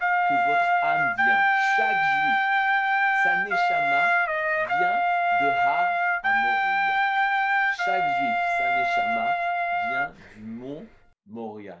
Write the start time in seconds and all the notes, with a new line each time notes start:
0.00 F5
1.17 G5
3.50 F5
4.27 D#5
4.68 F5
6.23 G5
7.77 F5